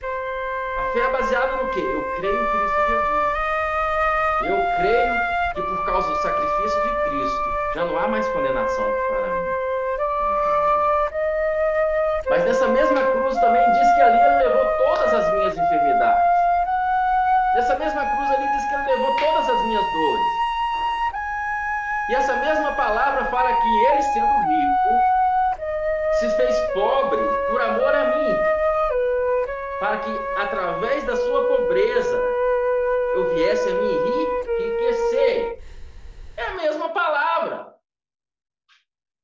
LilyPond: \new Staff \with { instrumentName = "flute" } { \time 4/4 \tempo 4 = 54 c''2 d''4 dis''4 | f''4 d''2 c''4~ | c''4 d''4 dis''4 c''4 | f''4 dis''4 f''4 fis''4 |
gis''4 ais''2 gis''4~ | gis''4 ais''8 gis''8 fis''4 dis''4 | cis''4 dis''4 b'8 cis''4. | b'2. ais'4 | }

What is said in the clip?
A fé é baseada no quê? Eu creio em Cristo Jesus. Eu creio que por causa do sacrifício de Cristo, já não há mais condenação para mim. Mas nessa mesma cruz também diz que ali ele levou todas as minhas enfermidades. Nessa mesma cruz ali diz que ele levou todas as minhas dores. E essa mesma palavra fala que ele, sendo rico, se fez pobre por amor a mim, para que através da sua pobreza eu viesse a me enriquecer. É a mesma palavra.